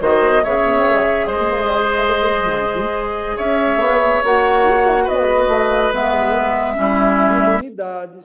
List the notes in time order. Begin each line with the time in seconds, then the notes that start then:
0.00 D#3 F#4 C5 D#5
0.43 C#3 G#4 C#5 E5
1.26 G#3 C5 D#5
3.36 C#4 C#5 E5
3.79 B3
4.23 A#3 F#4 F#5
5.04 B3 B4 D#5
5.48 A3
5.93 G#3 B3 E5
6.74 G3 C#4 E4